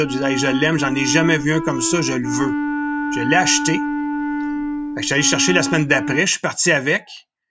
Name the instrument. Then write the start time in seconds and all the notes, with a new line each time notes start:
clarinet
0.00 C#4
0.72 D4
1.48 E4
2.19 D4
5.11 C#4
5.86 D4